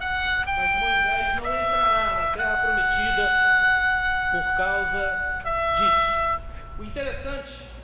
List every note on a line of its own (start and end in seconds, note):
0.00 0.46 F#5
0.46 1.40 G5
1.43 2.38 E5
2.38 5.44 F#5
5.44 6.38 E5